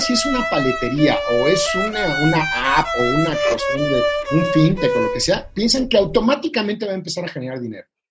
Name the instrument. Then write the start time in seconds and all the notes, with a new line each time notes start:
violin
0.00 E5
0.98 D5
1.66 E5
1.92 F#5
2.39 G5
2.64 F#5
2.84 E5
3.32 D5
3.58 C#5
3.77 D5
4.25 C#5
4.76 B4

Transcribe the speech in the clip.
si es una paletería o es una, una app o una cuestión de un fintech o lo que sea, piensan que automáticamente va a empezar a generar dinero.